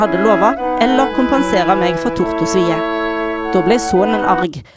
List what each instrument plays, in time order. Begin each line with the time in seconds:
0.00 bassoon C#4, clarinet E4, oboe G#4, flute E5
0.55 bassoon B3, clarinet D#4, oboe B4, flute F#5
0.86 bassoon A3
1.07 bassoon G#3, clarinet E4, flute G#5
1.36 bassoon F#3
1.65 bassoon E3
2.17 bassoon A3, oboe C#5, flute E5
3.41 flute F#5
3.90 bassoon B3, clarinet D#4, oboe B4
4.20 oboe F#4